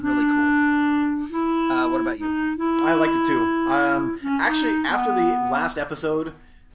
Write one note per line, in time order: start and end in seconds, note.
0.00 1.29 D4
1.29 2.16 E4
2.17 2.56 D#4
2.56 4.18 E4
4.20 4.41 C#4
4.44 4.87 D#4
4.87 5.74 B3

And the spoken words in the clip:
really cool. Uh, what about you? I liked it too. Um, actually, after the last episode,